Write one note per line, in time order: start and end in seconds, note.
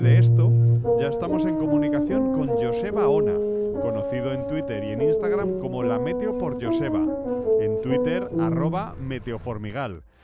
0.00 0.83 A#2
0.84 1.25 A#3
1.29 1.66 D#4
1.66 2.07 D4
2.10 2.47 C4
2.47 2.89 A#3
2.91 3.74 G#3
3.74 4.98 C#4
4.98 5.18 A3
5.18 5.39 G#3
5.40 5.79 F#3
5.79 6.62 B3
6.65 6.85 E4
6.85 7.06 D#4
7.06 7.24 C#4
7.24 7.44 B3
7.44 7.85 A3
7.88 8.29 B3
8.32 8.73 E3